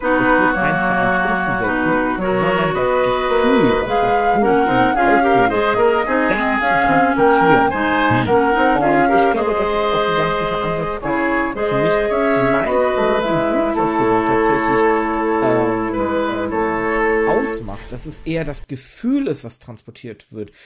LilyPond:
<<
  \new Staff \with { instrumentName = "flute" } { \time 4/4 \tempo 4 = 109 b'4 cis''2 b'4 | cis''4 dis''2 f''4 | fis''4 f''4 dis''2 | f''4 g''4 gis''4 fis''4 |
f''4 dis''2. | cis''4 dis''4 e''4 dis''4 | e''4 cis''2.~ | cis''4 b'4 cis''2 | }
  \new Staff \with { instrumentName = "oboe" } { \time 4/4 fis'1 | ais'4 b'2. | ais'4 gis'8 ais'8 c''8 ais'8 gis'4~ | gis'4 ais'4 c''4 ais'4 |
gis'8 ais'8 c''2. | gis'4 c''4 cis''4 b'4~ | b'4 a'2.~ | a'4 b'4 a'2 | }
  \new Staff \with { instrumentName = "clarinet" } { \time 4/4 dis'4 ais2 dis'4 | fis'2. gis'4 | cis'8 dis'8 f'8 g'8 gis'4 dis'8 c'8 | cis'2 dis'4 cis'8 dis'8 |
f'8 g'8 gis'2. | e'4 gis'2 fis'4 | e'1~ | e'1 | }
  \new Staff \with { instrumentName = "bassoon" } { \time 4/4 b4 fis2 b,4 | fis4 b4 ais4 gis4 | ais8 c'8 cis'4 gis8 ais8 c'8 gis8 | cis'8 c'8 ais4 gis4 ais8 c'8 |
cis'4 gis2. | cis4 gis4 cis'4 b8 a8 | gis4 a2.~ | a4 gis4 a2 | }
>>